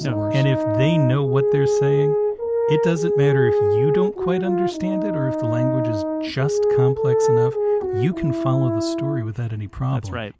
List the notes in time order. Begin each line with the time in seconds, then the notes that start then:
0.00 D#4
1.18 G#4
2.38 A#4
2.94 G#4
4.15 F#4
4.43 F4
4.72 D#4
6.37 G#4
6.95 A4
7.52 G#4
7.80 F#4
8.11 E4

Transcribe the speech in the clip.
the worst. and if they know what they're saying It doesn't matter if you don't quite understand it or if the language is just complex enough. You can follow the story without any problem. That's right.